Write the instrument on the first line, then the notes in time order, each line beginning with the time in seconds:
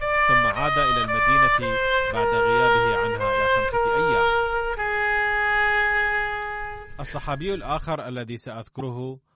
oboe
0.00 D5
0.55 D#5
1.07 D5
1.60 C5
2.15 A#4
3.19 C5
3.72 A#4
4.77 G#4